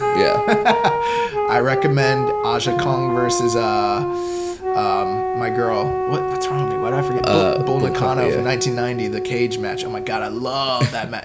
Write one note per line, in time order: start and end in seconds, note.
0.00 0.65 G#4
0.65 1.30 A#4
1.30 1.63 G#4
1.65 1.95 G4
1.95 2.60 G#4
2.60 4.55 F4
4.57 10.42 F#4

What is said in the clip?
yeah I recommend Aja Kong versus uh, um, my girl. What what's wrong with me? Why did I forget? Uh, Bull, Bull Nakano yeah. from 1990, the cage match. Oh my god, I love that match.